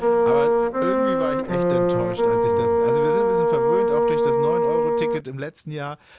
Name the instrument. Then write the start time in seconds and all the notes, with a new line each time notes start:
bassoon
0.00 A#3
0.71 C4
1.48 F3
2.16 A#3